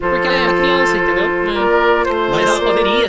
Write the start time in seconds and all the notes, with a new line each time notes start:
0.00 F3 F4 A4 C5
1.54 A#3 A#4 D5
2.04 A3 C5
2.54 A#3 D5
2.82 A#4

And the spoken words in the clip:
porque ela é, é pra criança, entendeu? É. Mas... mas... ela poderia